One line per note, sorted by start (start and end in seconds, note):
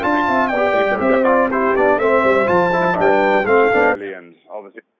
0.00 0.27 D4
0.00 0.51 F4
0.00 0.25 F5
0.00 0.47 A5
0.27 0.51 C4
0.27 0.51 E5
0.47 0.73 B3
0.47 1.00 D5
0.47 0.97 G5
0.56 1.24 G4
0.73 0.98 G3
0.99 1.73 C4
0.99 1.51 C5
0.99 1.23 E5
1.23 1.49 F4
1.23 1.48 D5
1.51 1.76 E4
1.51 1.98 G4
1.51 1.76 C5
1.76 1.97 B3
1.76 2.00 D4
1.76 1.99 D5
1.97 2.22 A3
1.97 2.45 C4
1.97 2.96 C5
1.97 2.47 E5
2.23 2.48 G3
2.45 2.97 F3
2.45 2.70 F4
2.45 2.97 A5
2.72 2.94 E4
2.94 3.45 G3
2.94 3.43 D4
2.94 3.47 B4
2.94 3.46 G5
3.45 3.69 A3
3.45 3.71 C4
3.45 3.95 A4
3.45 3.95 F5
3.71 3.95 B3
3.71 3.95 D4